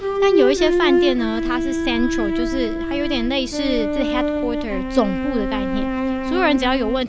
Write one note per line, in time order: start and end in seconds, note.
0.00 0.56 G4
0.56 1.15 F4
1.17 3.50 E4
3.50 4.68 D4
4.68 7.02 C4